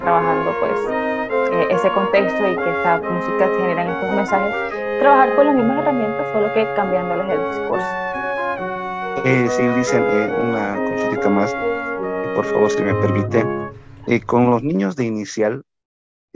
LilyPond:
<<
  \new Staff \with { instrumentName = "trumpet" } { \time 4/4 \tempo 4 = 140 cis''2 dis''4 f''8 dis''8 | cis''4 dis''4 f''4 dis''4~ | dis''4 fis''4 f''4 dis''4~ | dis''4 f''2.~ |
f''4 fis''4 a''4 gis''4 | fis''2 dis''4 f''4 | fis''4 dis''4 f''2 | dis''2. cis''4 | }
  \new Staff \with { instrumentName = "horn" } { \time 4/4 gis'4 ais'2 c''4 | ais'4. gis'2~ gis'8~ | gis'4 ais'4 gis'8 ais'8 c''4~ | c''4 cis''2.~ |
cis''1~ | cis''4 ais'4 b'2 | ais'4 gis'2 ais'4~ | ais'4 gis'4. fis'8 f'4 | }
  \new Staff \with { instrumentName = "trombone" } { \time 4/4 f'2 dis'4 c'4 | f'4 dis'4 cis'4 c'4~ | c'4 cis'8 dis'8 f'8 g'8 gis'4~ | gis'1~ |
gis'4 cis'4 fis'4. f'8 | fis'2. gis'4 | cis'4 dis'4 cis'2~ | cis'2 c'4 gis4 | }
  \new Staff \with { instrumentName = "tuba" } { \time 4/4 cis'8 c'8 ais8 gis8 c'4 a4 | ais4 c'4 cis'4 gis4~ | gis4 ais8 c'8 cis'4 gis4~ | gis4 cis2. |
cis'4 a8 gis8 fis4 cis'4 | fis2 b4 gis4 | ais4 c'4 cis'4 ais4 | fis4 gis4 gis,4 cis4 | }
>>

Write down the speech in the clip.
trabajando pues eh, ese contexto y que esta música generan estos mensajes, trabajar con las mismas herramientas, solo que cambiándoles el discurso. Eh, sí, dicen eh, una consultita más, por favor, si me permite. con los niños de inicial,